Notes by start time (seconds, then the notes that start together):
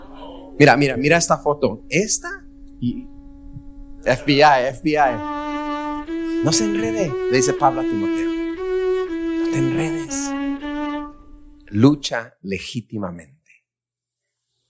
0.00 C#4
5.03 D4
6.07 E4
7.07 F#4
7.59 E4
8.56 F#4
9.07 E4
10.07 C#4
10.61 D4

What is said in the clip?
Mira, mira, mira esta foto. Esta y FBI, FBI. No se enrede, le dice Pablo a Timoteo. No te enredes. Lucha legítimamente.